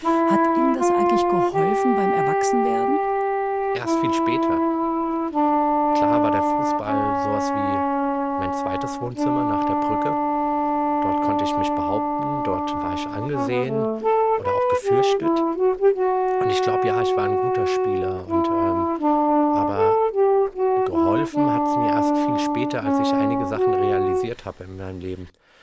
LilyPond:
\new Staff \with { instrumentName = "saxophone" } { \time 4/4 \tempo 4 = 79 e'4 f'4 g'2~ | g'4 e'2 d'4~ | d'4 cis'2. | d'1~ |
d'4. cis'16 b16 a8 a'8 b'8 g'8 | e'8 fis'16 g'16 fis'2. | e'4 d'4 a'8 g'8 fis'8 e'8 | d'2 cis'4 fis'4 | }